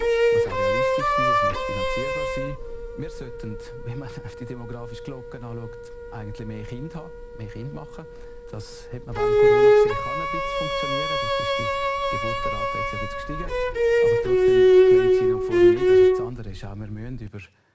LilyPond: \new Staff \with { instrumentName = "viola" } { \time 4/4 \tempo 4 = 118 ais'4 c''4 d''4 c''4~ | c''4 ais'2.~ | ais'1~ | ais'1~ |
ais'2 gis'4. cis''8~ | cis''1~ | cis''2~ cis''8 b'8 ais'4 | fis'2~ fis'8 f'8 fis'4 | }